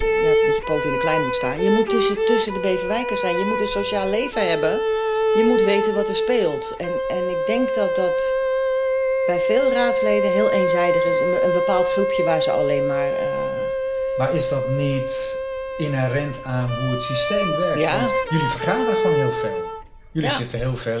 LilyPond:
\new Staff \with { instrumentName = "violin" } { \time 4/4 \tempo 4 = 97 a'4 b'4. a'8 g'8 a'8 | b'2. a'4~ | a'2. c''4~ | c''1~ |
c''1~ | c''1~ | c''2. d''4~ | d''4 c''8 ais'8 a'2 | }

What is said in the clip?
ja, met je poot in de klei moet staan. Je moet tussen, tussen de Beverwijkers zijn. Je moet een sociaal leven hebben. Je moet weten wat er speelt. En, en ik denk dat dat bij veel raadsleden heel eenzijdig is. Een, een bepaald groepje waar ze alleen maar... eh, Maar is dat niet inherent aan hoe het systeem werkt? Ja. Want jullie vergaderen gewoon heel veel. Jullie Ja. zitten heel veel